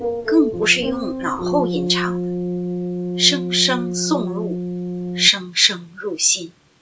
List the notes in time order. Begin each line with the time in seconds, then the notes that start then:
0.00 A#3
0.24 A3
0.52 F3
0.81 C4
1.39 F3